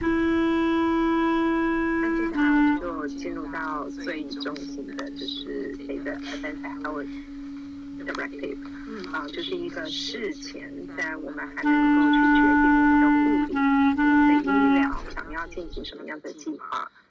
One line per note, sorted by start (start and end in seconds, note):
0.01 2.33 E4
2.33 2.78 D4
2.78 11.62 C#4
11.62 13.48 D4
13.51 13.95 C#4
13.95 14.41 D4
14.43 14.89 C#4